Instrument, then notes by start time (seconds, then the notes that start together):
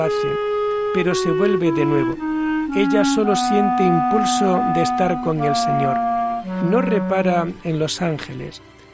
clarinet
0.00 G#4
1.06 F#4
1.61 E4
2.16 D#4
2.67 C#4
3.21 B3
5.36 A#3
6.42 F#3